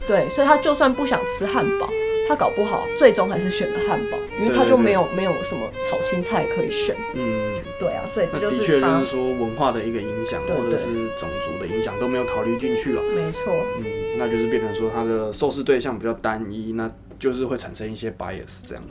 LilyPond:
\new Staff \with { instrumentName = "violin" } { \time 4/4 \tempo 4 = 126 c''2 b'4 g'4 | a'4 ais'2 gis'4~ | gis'4 ais'8 c''8 cis''2 | c''4 ais'4 gis'8 ais'8 c''4 |
cis''1~ | cis''4 b'2 cis''4~ | cis''8 a'8 b'4. a'8 gis'4 | b'4 a'2. | }